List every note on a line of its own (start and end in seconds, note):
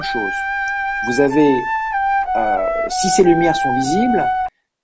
0.00 1.28 G5
1.29 1.92 A5
1.92 2.24 G5
2.25 2.56 F#5
2.56 2.88 E5
2.88 3.20 F#5
3.24 3.84 G5
3.84 4.47 F#5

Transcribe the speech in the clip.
de choses. Vous avez, euh, si ces lumières sont visibles,